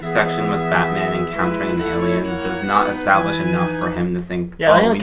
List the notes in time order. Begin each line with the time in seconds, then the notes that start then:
0.00 E3 B3 G#4 E5
1.33 G#3 E4 B4
1.76 A3 A4 F#5
1.99 C#5
2.20 A#3 C#5 F#5
2.64 B3 D#4 B4
3.10 E3 E4 G#5
3.56 D#4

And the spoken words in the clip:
section with Batman encountering an alien does not establish enough for him to think. Yeah, oh, I we think it need